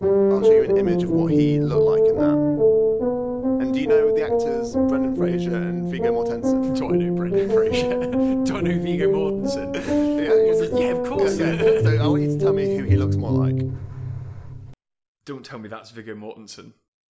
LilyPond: \new Staff \with { instrumentName = "tuba" } { \time 4/4 \tempo 4 = 140 g4 a8 g8 f8 e8 d4 | a4 d'4 a4 b4 | c'4 a4 ais4 c'4 | f2 ais4 c'4 |
f4 g8 a8 b4 c'4 | f4 g4 cis'4 d'4 | a4 b4 g8 e8 a8 a,8 | d4 g4 g,4 c4 | }